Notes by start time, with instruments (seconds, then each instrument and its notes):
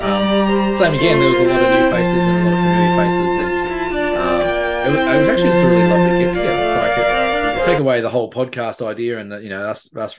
0.00 cello G3, viola G4, violin D5 A#5
0.47 violin C5
0.97 cello A3, viola F4, violin C6
1.23 cello A#3
1.45 cello C4, violin G5
1.69 viola E4
1.92 cello F3, viola F4, violin A5
3.42 cello F4
3.68 cello E4
3.90 cello D4, violin D5
4.16 cello C4
4.38 cello A#3, violin G5
4.87 cello C4, viola E4, violin C5
5.35 cello F3, viola F4, violin A5
6.34 cello A#3, violin D5 F5
6.58 cello A3
6.82 cello A#3, viola A#4
7.10 cello C4
7.32 cello D4
7.56 cello A#3, viola G#4, violin C5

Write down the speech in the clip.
um, same again. There was a lot of new faces and a lot of familiar faces, and um, it was, it was actually just a really lovely get together. Like it, it take away the whole podcast idea and the, you know us us